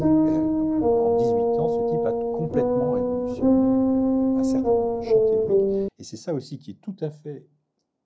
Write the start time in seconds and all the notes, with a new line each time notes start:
0.00 D#4
0.81 A#3
2.52 B3
3.40 C4
4.64 A#3
5.05 A3
5.48 G3